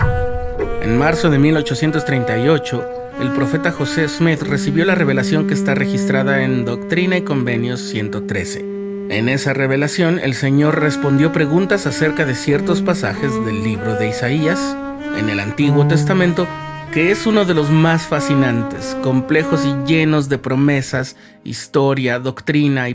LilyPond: \new Staff \with { instrumentName = "double bass" } { \time 4/4 \tempo 4 = 96 b4 ais2 b4~ | b4 cis'4 d'4 g4~ | g1~ | g1~ |
g4 cis'2 d'4 | g4 a4 b4 cis'4 | d'4 d4 dis'4 e'4 | dis'4 cis'4 c'4 cis'4 | }